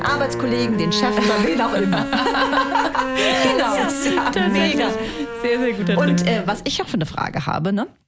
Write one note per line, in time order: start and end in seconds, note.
0.00 0.72 A#2
0.74 1.46 G#3
1.48 2.92 C#4
2.93 3.60 C4
3.60 4.33 C#4
4.34 4.70 G3
4.72 5.08 A3
5.10 5.78 A#3
5.78 6.50 F3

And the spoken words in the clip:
Arbeitskollegen, den Chef oder wen auch immer. genau. Ist ja mega. Sehr, sehr guter Und äh, was ich auch für eine Frage habe, ne?